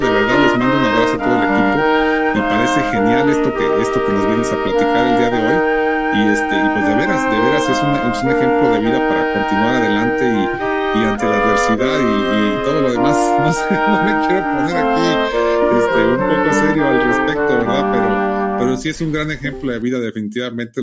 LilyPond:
<<
  \new Staff \with { instrumentName = "flute" } { \time 4/4 \tempo 4 = 102 dis''2 f''4 g''4 | f''4. dis''2~ dis''8 | f''4 g''2.~ | g''4 f''2 g''4~ |
g''2. f''4 | dis''2 f''4 g''4~ | g''4 f''8 dis''8 d''4 c''4 | ais'4 a'4 g'2 | }
  \new Staff \with { instrumentName = "oboe" } { \time 4/4 ais'4 c''4 ais'2 | c''4 ais'2.~ | ais'1 | c''2 ais'2~ |
ais'2 dis''4 d''4 | c''2 ais'2~ | ais'4 c''4. ais'4 a'8~ | a'8 g'4 fis'8 d'2 | }
  \new Staff \with { instrumentName = "clarinet" } { \time 4/4 g'8 f'8 dis'4 d'4 dis'4~ | dis'4 d'4 g'2 | d'4 dis'2.~ | dis'2 d'4 dis'4~ |
dis'4. f'8 g'4 gis'4 | g'4 gis'4 f'4 dis'4~ | dis'8 d'8 c'4 f'4 g'8 d'8~ | d'8 dis'4 d'16 c'16 ais2 | }
  \new Staff \with { instrumentName = "bassoon" } { \time 4/4 dis'8 d'8 c'8 ais8 gis8 g8 dis4 | gis4 ais4 dis4 dis'4 | ais4 dis2 dis'8 d'8 | c'8 ais8 gis4 ais4 dis4~ |
dis2 dis'4 b4 | c'2 d'4 dis'4~ | dis'4 a4 ais4 e8 fis8 | g8 dis8 c8 d8 g2 | }
>>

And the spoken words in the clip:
De verdad, les mando un abrazo a todo el equipo. Me parece genial esto que, esto que nos vienes a platicar el día de hoy. Y este, y pues de veras, de veras es un, es un ejemplo de vida para continuar adelante y, y ante la adversidad y, y, todo lo demás. No sé, no me quiero poner aquí este un poco serio al respecto, ¿verdad? Pero, pero sí es un gran ejemplo de vida, definitivamente.